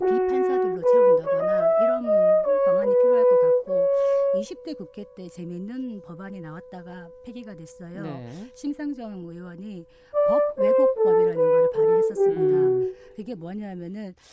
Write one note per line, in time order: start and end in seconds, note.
0.00 0.81 F#4
0.82 1.23 B4
1.23 1.40 C#5
1.40 1.59 D#5
1.59 2.00 E5
2.03 2.43 D#5
2.43 2.82 C#5
2.82 3.64 B4
3.66 4.45 C#5
4.45 10.13 B4
10.13 10.53 D5
10.57 10.96 C5
10.96 11.35 A4
11.35 11.74 B4
11.74 12.14 A4
12.15 12.35 G4
12.35 12.96 F#4